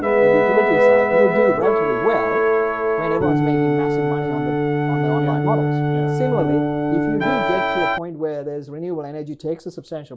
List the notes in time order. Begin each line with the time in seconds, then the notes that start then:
0.00 G#3 B3 B4 E5
1.58 A3 A4 C#5
1.65 E4
3.20 D3 D4 F#5
6.40 D4
7.19 C#4 E4 G5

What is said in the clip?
the utility side will do relatively well when everyone's making massive money on the on the online models. Yeah. Similarly, if you do get to a point where there's renewable energy takes a substantial